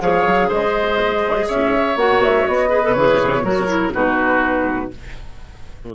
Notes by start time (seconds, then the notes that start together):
0.00 F3 G#4 C#5 F5
0.26 F#3
0.48 G#3 C5 D#5
1.47 C#4 C#5 E5
1.95 A#3 F#4 F#5
2.22 E5
2.47 B3 D#5
2.69 G#4 B4
2.83 A4
2.93 E3 G#4 C#5
3.42 F#3 F#4 A#4
3.67 E4
3.93 B2 D#4 F#4 B4